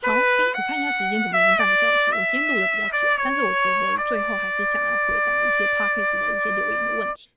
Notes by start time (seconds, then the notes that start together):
0.02 B4
0.54 F#5
1.33 E5
1.58 D5
2.12 E5
2.92 D5
3.17 C#5
3.97 D5